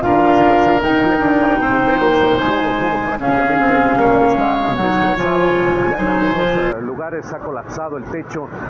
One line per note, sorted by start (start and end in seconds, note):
0.00 0.82 D4
0.00 0.79 F4
0.00 1.60 A#4
0.00 0.80 F5
0.82 1.19 D#4
0.82 3.18 D#4
0.82 2.38 G5
1.19 1.59 D4
1.60 1.99 C4
1.60 3.18 C5
1.99 2.38 A#3
2.38 3.18 G#3
2.38 3.17 G#5
3.18 4.76 C#4
3.18 3.57 C#4
3.18 3.98 G#4
3.18 4.75 F5
3.59 3.97 C4
3.97 4.36 A#3
3.97 5.97 C#5
4.36 4.76 G#3
4.75 5.16 F#3
4.75 5.15 D#4
4.75 5.15 F#5
5.15 5.95 F3
5.15 5.94 F4
5.15 6.73 G#5
5.94 6.34 F#3
5.94 6.33 D#4
5.94 6.73 C5
6.34 6.73 F3
6.34 6.73 F4